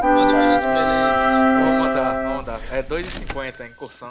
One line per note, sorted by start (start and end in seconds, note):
0.00 0.60 B3
0.00 0.59 D4
0.00 2.45 G4
0.00 0.31 G5
0.33 0.60 F5
0.59 2.41 C4
0.59 2.42 C4
0.59 2.42 E5